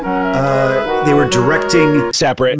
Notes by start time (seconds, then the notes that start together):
0.00 F#3 C#4 A#4 F#5
0.23 E5
0.42 G#3 G#4 B4 D#5
0.65 E5
0.84 D#3 F#4 F#5
1.05 E3
1.29 F#3 A#4 C#5
1.51 G#3
1.71 A#3
1.91 F4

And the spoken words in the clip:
Uh, they were directing Separate.